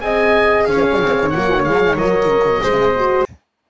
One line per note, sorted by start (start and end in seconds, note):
0.00 0.66 C4
0.00 1.32 G#4
0.00 0.68 D#5
0.00 0.64 G#5
0.64 0.99 C#4
0.64 2.62 C#5
0.64 1.29 F5
1.00 1.33 C4
1.29 1.64 A#3
1.29 1.65 F#4
1.29 1.62 F#5
1.63 1.95 G#3
1.63 1.97 G#4
1.63 1.96 F5
1.95 2.60 F#3
1.95 2.62 A#4
1.95 3.25 D#5
2.62 3.25 G#3
2.62 2.95 G#4
2.62 3.25 C5
2.96 3.25 F#4